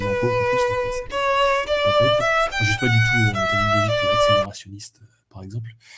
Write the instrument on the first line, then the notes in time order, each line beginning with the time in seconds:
violin
0.00 B4
1.10 C#5
1.66 D5
2.20 E5
2.51 G5
2.78 F#5
3.33 E5
3.88 D5